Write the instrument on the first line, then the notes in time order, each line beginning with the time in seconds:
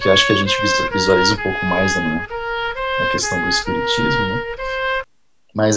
oboe
0.00 C#5
0.45 C5
0.91 A#4
1.36 G#4
2.30 A#4
2.75 C5
3.21 G#4
3.65 A#4
4.58 C5